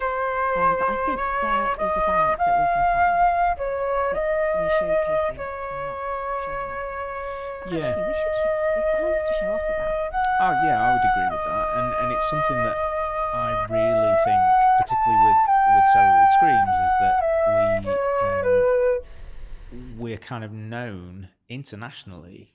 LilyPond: \new Staff \with { instrumentName = "flute" } { \time 4/4 \tempo 4 = 101 c''2 cis''4 dis''4 | f''2 cis''4 dis''4~ | dis''4 cis''2.~ | cis''4 dis''2.~ |
dis''4 fis''2 dis''4~ | dis''2. e''4 | fis''4 a''4 g''2 | fis''4 e''4 cis''4 b'4 | }